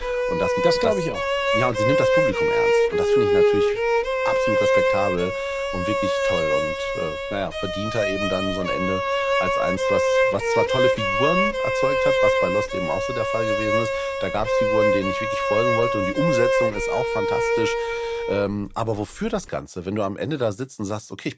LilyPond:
\new Staff \with { instrumentName = "violin" } { \time 4/4 \tempo 4 = 104 b'2 cis''4 c''4 | ais'4 gis'4. ais'8 c''4~ | c''4 cis''2.~ | cis''4 dis''2 cis''4~ |
cis''4 c''4 ais'8 c''8 cis''4 | c''2 cis''2~ | cis''4 c''4 cis''2 | c''4 ais'2. | }